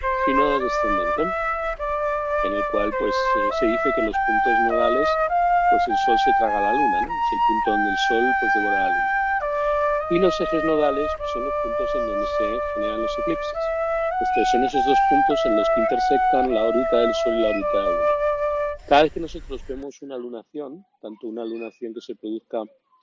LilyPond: \new Staff \with { instrumentName = "flute" } { \time 4/4 \tempo 4 = 102 c''4 d''4 e''4 d''4~ | d''4 c''4 e''4 g''4 | dis''4 f''4 g''4 gis''4 | ais''4 g''2. |
d''4 dis''2 d''4~ | d''2. e''4 | fis''4 g''4 e''4 fis''4 | e''2 d''2 | }